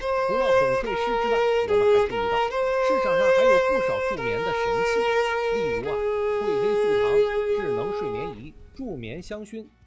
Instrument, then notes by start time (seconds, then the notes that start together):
violin
0.00 C5
0.85 A#4
1.67 G#4
2.10 A#4
2.50 C5
4.16 A#4
5.83 G#4